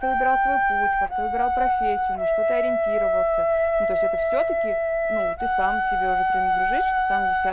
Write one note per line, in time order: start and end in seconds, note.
0.00 1.07 G5
1.09 2.16 F#5
2.16 5.36 E5
5.36 7.50 F#5